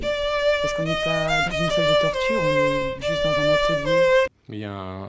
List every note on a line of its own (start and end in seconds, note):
0.02 0.85 D5
0.85 1.27 D#5
1.27 1.49 F5
1.50 1.69 D#5
1.69 2.12 D5
2.12 2.98 C5
3.01 3.85 D5
3.85 4.27 C5